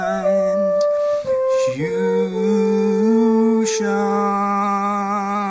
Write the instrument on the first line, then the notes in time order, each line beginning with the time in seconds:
horn
0.00 E5
0.23 D5
1.25 C5
1.79 A#4
2.31 A4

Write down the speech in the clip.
You shine